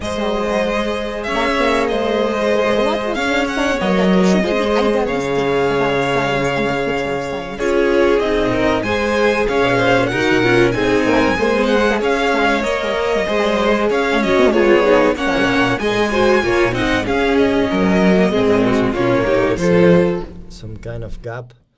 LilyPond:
<<
  \new Staff \with { instrumentName = "violin" } { \time 4/4 \tempo 4 = 95 dis''2 e''4 dis''4~ | dis''4 f''8 fis''8 dis''2 | f''1 | cis''4 dis''4 gis''4 f''4 |
fis''4 gis''4. fis''8 f''4 | dis''2 f''8 dis''8 cis''4 | fis''4 gis''4. fis''8 f''8 dis''8~ | dis''2 cis''4 c''4 | }
  \new Staff \with { instrumentName = "violin" } { \time 4/4 c''2 cis''4 c''4~ | c''4 cis''2 c''4 | cis''1 | gis'4. ais'8 c''4 cis''8 c''8 |
ais'4 gis'8 ais'8 c''4 cis''4~ | cis''4 c''4 cis''4 gis'4 | cis''4 dis''8 c''8 cis''8 dis''8 gis'4 | ais'4 gis'8 fis'8 f'8 g'8 a'4 | }
  \new Staff \with { instrumentName = "viola" } { \time 4/4 gis'1~ | gis'2 ais'4 gis'4~ | gis'1 | f'4 dis'4 gis'2 |
fis'8 f'8 dis'4 gis'2 | ais'4 gis'4. fis'8 f'8 dis'8 | cis'4 gis'8 fis'8 f'8 dis'8 cis'4~ | cis'8. ais16 c'4 cis'8 dis'8 f'4 | }
  \new Staff \with { instrumentName = "cello" } { \time 4/4 gis2 cis'4 gis4~ | gis4 cis'4 fis4 gis4 | cis1 | cis'4 c'4 gis4 cis'4 |
dis'8 cis'8 c'4 gis4 cis'4 | ais4 gis4 cis'4 b4 | ais4 gis4 ais8 c'8 cis'4 | fis4 gis4 ais4 f4 | }
>>